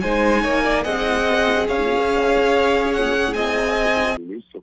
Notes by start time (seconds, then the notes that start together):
0.00 G#3 D#4 C5 G#5
0.42 A#3 C#5
0.63 D5
0.82 C4 G#4 D#5 F#5
1.67 C#4 C#5 F5
2.93 F#5
3.33 C4 D#5 G#5